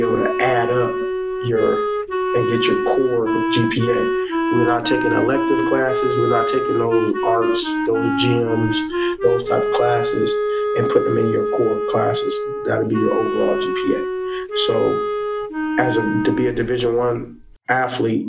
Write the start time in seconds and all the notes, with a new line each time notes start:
0.00 F#4
1.53 G#4
2.08 F#4
3.22 E4
3.76 F#4
4.27 E4
4.79 D#4
5.30 E4
5.84 G#4
6.87 F4
7.11 F#4
7.38 F4
7.62 D#4
7.90 C#4
8.43 D#4
8.89 F4
9.18 G4
9.43 G#4
12.91 F#4
14.48 G#4
15.49 D#4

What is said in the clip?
able to add up your and get your core GPA. We're not taking elective classes. We're not taking those arts, those gyms, those type of classes, and putting them in your core classes. That'll be your overall GPA. So, as a to be a Division One athlete,